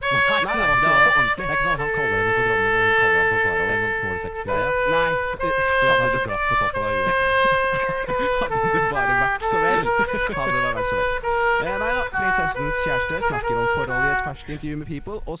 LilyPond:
\new Staff \with { instrumentName = "oboe" } { \time 4/4 \tempo 4 = 134 cis''4 d''2 cis''4 | a'1~ | a'2 b'2 | c''2 d''4 c''4~ |
c''2 b'4 a'4 | g'4 a'4 ais'8 b'8 cis''4 | b'4 ais'4 b'4 fis'4 | b'4. ais'16 gis'16 ais'4 fis'4 | }